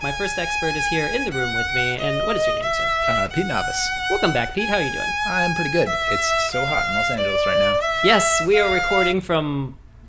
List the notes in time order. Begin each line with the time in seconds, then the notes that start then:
0.00 G#5
1.31 F#5
1.98 D#5
2.62 E5
3.30 F#5
4.57 G#5
5.86 E5
6.51 F5
7.17 D5
7.81 E5
8.52 F5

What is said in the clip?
My first expert is here in the room with me, and what is your name, sir? Uh, Pete Novice. Welcome back, Pete. How are you doing? I'm pretty good. It's so hot in Los Angeles right now. Yes, we are recording from